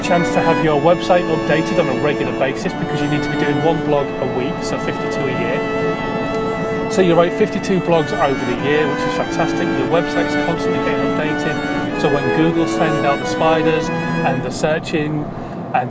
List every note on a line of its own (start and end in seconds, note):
0.00 0.66 B3
0.00 0.67 D4
0.00 0.66 B4
0.00 0.33 F#5
0.33 0.66 G#5
0.66 2.64 A3
0.66 2.65 E4
0.66 2.63 C#5
0.66 2.66 A5
2.64 3.96 D3
2.64 3.95 D4
2.64 8.57 A4
2.64 3.96 F#5
3.95 7.94 A3
3.95 7.91 C#4
3.95 7.91 E5
7.91 8.25 D4
7.91 9.26 D4
7.91 8.57 F#5
8.25 8.58 C#4
8.57 9.25 B3
8.57 9.23 B4
8.57 9.90 G5
9.25 9.91 C#4
9.25 9.91 E4
9.25 11.89 A4
9.90 10.56 D4
9.90 10.55 F#5
10.55 11.22 A3
10.55 11.22 C#4
10.55 11.21 E5
11.22 12.21 D4
11.22 11.54 D4
11.22 11.89 F#5
11.54 11.87 C#4
11.89 12.55 B3
11.89 12.55 G#4
11.89 12.52 G#5
12.22 13.21 E4
12.52 13.19 A3
12.52 13.20 C#5
12.52 13.84 F#5
13.19 13.84 B3
13.19 13.87 D#4
13.19 14.52 B4
13.84 14.49 E3
13.84 14.53 B3
13.84 14.50 G#5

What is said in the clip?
chance to have your website updated on a regular basis because you need to be doing one blog a week, so 52 a year. So you write 52 blogs over the year, which is fantastic. Your website is constantly getting updated. So when Google send out the spiders and the searching and